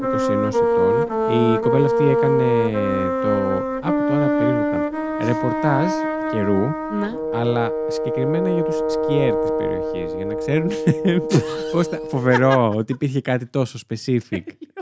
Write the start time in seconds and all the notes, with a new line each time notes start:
0.00 C4
0.52 A#3
1.09 A3
1.61 A#3
2.72 C4
3.84 D4
4.91 D#4
7.10 D#3